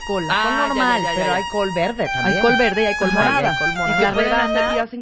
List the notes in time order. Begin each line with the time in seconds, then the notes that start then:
0.00 A#5
2.04 G5
2.73 G#5
3.44 G5
3.75 F5
4.13 D#5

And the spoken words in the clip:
col. La Ah, col normal. ya, ya, Pero ya. hay col verde también. Hay col verde y hay col Ajá, morada. y hay col morada. Y la rebana, hacer y hacen